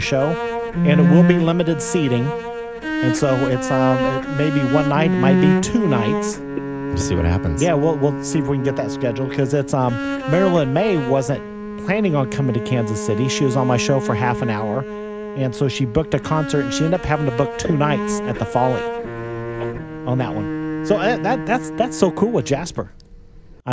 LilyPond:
\new Staff \with { instrumentName = "cello" } { \time 4/4 \tempo 4 = 85 ais4 f4 ais2 | dis'8 cis'8 c'4 cis'4 fis4 | gis4 cis2.~ | cis2 cis'8 c'8 ais4 |
gis1~ | gis2. cis'4 | ais4 gis4 ais4 ais,4 | dis1 | }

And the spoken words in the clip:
show, and it will be limited seating, and so it's um it may be one night, it might be two nights. We'll see what happens. Yeah, we'll we'll see if we can get that scheduled because it's um Marilyn Maye wasn't planning on coming to Kansas City. She was on my show for half an hour, and so she booked a concert, and she ended up having to book two nights at the Folly on that one. So uh, that that's that's so cool with Jasper. I